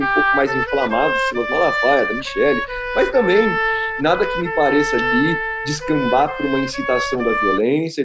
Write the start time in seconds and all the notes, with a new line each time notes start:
0.00 G4
0.46 A4
0.66 B4
0.90 C5
1.34 D5
2.25 C#5
2.68 B4
3.13 A4
4.05 B4
4.44 A4
5.80 B4
6.27 C5
6.72 C#5
7.18 D5